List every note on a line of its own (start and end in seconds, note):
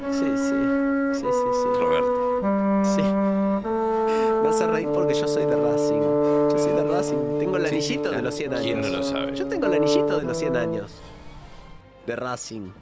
0.00 1.20 C#4
1.22 2.41 B3
2.41 3.61 G3
3.63 4.80 A3
4.80 8.40 D3
8.44 9.59 C#3
9.59 10.19 D3
10.21 10.81 E3